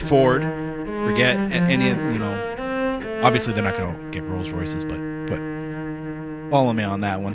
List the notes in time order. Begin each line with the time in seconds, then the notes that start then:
0.02 D#3
0.85 G#3
1.29 G3
1.52 F3
1.73 G3
1.94 D#3
2.17 A#3
2.57 C4
3.03 A3
3.45 A#3
3.88 D#3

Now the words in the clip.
Ford. Forget any of you know. Obviously, they're not going to get Rolls Royces, but but follow me on that one.